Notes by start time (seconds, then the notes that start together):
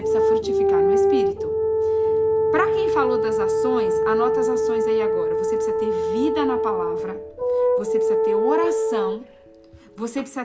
0.00 A4
0.43 G4
1.36 A4
7.37 B4
7.83 A4